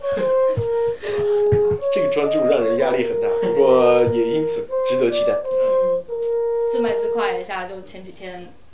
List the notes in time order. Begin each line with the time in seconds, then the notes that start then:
0.00 C#5
0.19 C5
0.56 A#4
1.03 G#4
1.79 C#5
2.19 D#5
2.58 C#5
2.78 B4
2.99 A#4
4.68 C5
5.10 D5
5.44 C5
6.08 A#4